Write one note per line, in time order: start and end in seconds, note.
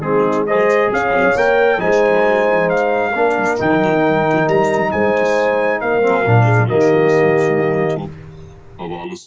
0.00 0.89 G#3
0.00 0.46 C4
0.00 0.47 D#4
0.00 0.45 G#4
0.46 1.37 G#4
0.46 0.91 C5
0.46 0.90 D#5
0.92 1.14 C#4
0.92 1.81 C#5
0.92 1.37 F5
1.14 1.23 C4
1.23 1.34 C#4
1.35 1.80 A#3
1.35 1.78 A#4
1.35 1.80 G5
1.78 3.14 G#3
1.78 3.12 D#4
1.78 3.11 C5
1.78 2.69 G#5
2.69 3.58 F5
3.11 3.58 A#3
3.11 3.57 D4
3.11 4.89 A#4
3.57 4.47 D#3
3.57 6.02 D#4
3.57 4.48 G5
4.47 4.92 G3
4.47 4.91 A#5
4.91 5.81 G#3
4.91 5.81 C5
4.91 5.80 G#5
5.80 6.26 A#3
5.80 6.44 A#4
5.80 6.68 F5
6.02 6.24 C4
6.26 6.69 A#2
6.26 6.68 D4
6.44 6.66 G#4
6.68 8.03 D#3
6.68 8.01 A#3
6.68 8.04 G4
6.68 8.02 D#5